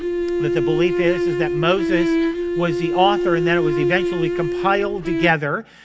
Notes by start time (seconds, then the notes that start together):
0.00 F4
1.77 E4
2.33 F4
5.04 E4